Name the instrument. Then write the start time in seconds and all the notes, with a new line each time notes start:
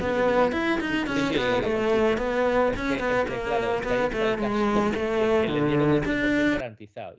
cello
0.00 B3
0.52 E4
0.80 D#4
1.07 C#4
1.36 B3
1.63 A3
2.17 B3
2.76 C#4
2.98 B3
3.28 A#3
3.83 B3
4.13 A3
4.38 G#3
4.94 A3
5.47 D3
6.05 D4